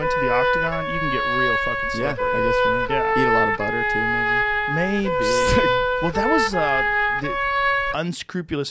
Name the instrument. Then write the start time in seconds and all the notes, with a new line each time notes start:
oboe
0.00 B4
0.70 C#5
2.17 B4
2.88 A4
3.58 G#4
5.04 B4
6.13 A4
6.52 G#4
7.23 C#5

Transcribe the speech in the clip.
into the octagon, you can get real fucking slippery. yeah. I guess you're right. Yeah. Eat a lot of butter too, maybe. Maybe. well, that was uh, the unscrupulous